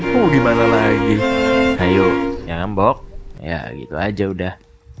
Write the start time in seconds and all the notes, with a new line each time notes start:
0.00 A#2 C#4 F4 A#4
0.56 A#3
1.16 A3 C4 C5 F5
1.77 A#3 C#4 F4 A#4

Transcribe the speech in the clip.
Mau gimana lagi? Ayo ya kan bok? Ya gitu aja udah.